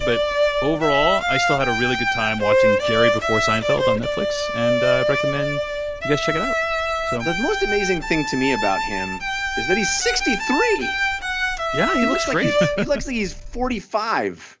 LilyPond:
\new Staff \with { instrumentName = "violin" } { \time 4/4 \tempo 4 = 150 d''2 e''4 f''4 | g''2 c''4 d''4 | e''4 d''8 c''8 d''2~ | d''2. e''4~ |
e''2 g''2 | a''2. g''4~ | g''4 fis''8 g''8 a''4 g''4 | fis''4 e''2 d''4 | }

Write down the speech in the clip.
But overall, I still had a really good time watching Jerry Before Seinfeld on Netflix, and uh, I'd recommend you guys check it out. So The most amazing thing to me about him is that he's 63. yeah, he, looks, like great. he's- he looks like he's 45.